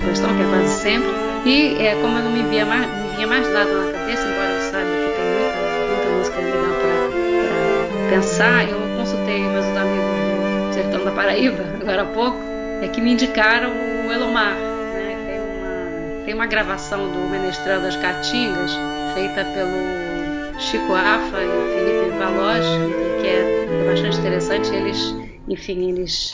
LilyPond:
<<
  \new Staff \with { instrumentName = "violin" } { \time 4/4 \tempo 4 = 76 e''2 fis''2~ | fis''4 g''4 f''2 | e''4 f''4 dis''4 d''4~ | d''2. e''4~ |
e''1~ | e''4 fis''2.~ | fis''2 a''4 d''4 | e''4 c''4 b'8 a'4. | }
  \new Staff \with { instrumentName = "violin" } { \time 4/4 ais'8 a'8 g'8 a'2~ a'8 | d''4 e''4 d''2 | c''2. b'4~ | b'2. a'4~ |
a'1~ | a'1~ | a'2. gis'8 a'8 | b'4. a'8 gis'4 e'4 | }
  \new Staff \with { instrumentName = "viola" } { \time 4/4 d'4 cis'4 d'2 | a'4 ais'4 a'4 gis'4 | g'4 f'8 g'8 a'4 d'4~ | d'2. cis'4~ |
cis'1~ | cis'4 d'2.~ | d'2~ d'16 e'8. f'4 | e'2 d'8 c'4. | }
  \new Staff \with { instrumentName = "cello" } { \time 4/4 g4 a4 d2 | d'4 cis'4 d'8 c'8 b4 | c'8 b8 a4 g8 f8 g4~ | g2. a4~ |
a1~ | a4 d2.~ | d4 d'4 c'4 b8 a8 | gis8 e8 a4 e4 a,4 | }
>>